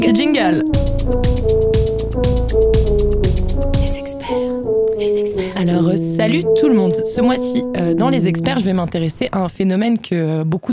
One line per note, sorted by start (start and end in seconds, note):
0.00 0.35 E4
0.35 0.69 D#4
0.69 1.05 C#4
1.06 1.42 B3
1.42 2.13 A3
2.14 2.50 B3
2.51 2.84 A3
2.84 3.19 G#3
3.20 3.55 F#3
3.55 4.26 C#4
4.29 4.64 B3
4.65 4.95 A3
4.95 5.31 G#3
5.34 5.70 F#3
5.70 6.42 E3
6.43 7.14 A3
7.15 7.84 B3
7.84 8.56 E3